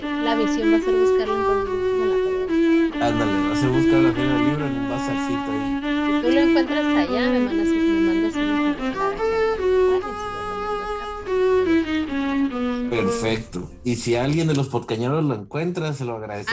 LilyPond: \new Staff \with { instrumentName = "viola" } { \time 4/4 \tempo 4 = 144 d'4. e'8 fis'4 g'4 | fis'2 e'4 d'4~ | d'4 e'4 d'4 cis'4~ | cis'2 d'4 e'4 |
d'4 b4 e'2 | d'4 c'8 g'8 a'4 fis'4 | gis'2. fis'4 | e'8 dis'8 cis'4 b4 ais4 | }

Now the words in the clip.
la visión va a ser buscarlo entonces en la Feria del Libro. Ándale, va a ser buscarlo en la Feria del Libro en un bazarcito ahí. Si tú lo encuentras allá, me mandas, me mandas un ejemplar acá en Tijuana y si yo lo mando acá, pues te mando el ejemplar para México. Perfecto. Y si alguien de los podcañeros lo encuentra, se lo agradece.